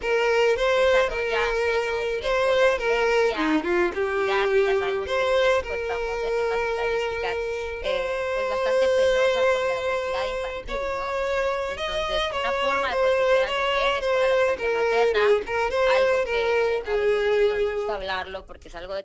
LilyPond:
\new Staff \with { instrumentName = "violin" } { \time 4/4 \tempo 4 = 107 ais'4 c''4 ais'2 | c''4 ais'4 dis'8 f'8 g'4~ | g'4 c''4 ais'2~ | ais'2 c''2~ |
c''2. cis''4~ | cis''4 dis''4 cis''4 c''4 | cis''4 c''4 ais'4 gis'8 ais'8 | c''4 ais'4 gis'2 | }